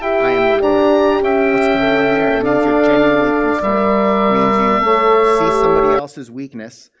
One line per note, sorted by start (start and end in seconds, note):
0.00 0.60 E4
0.00 1.79 G4
0.00 0.59 E5
0.00 0.61 G5
0.59 1.21 D4
0.59 1.20 D5
0.59 1.22 A#5
1.21 2.41 C#4
1.21 2.43 E5
1.21 2.44 G5
1.79 3.59 A4
2.41 3.61 D4
2.41 4.83 D5
2.41 3.62 F5
3.62 4.79 G3
3.62 4.82 A#4
3.62 6.00 E5
4.79 5.99 A3
4.79 5.42 A4
4.79 6.00 C#5
5.43 6.00 G4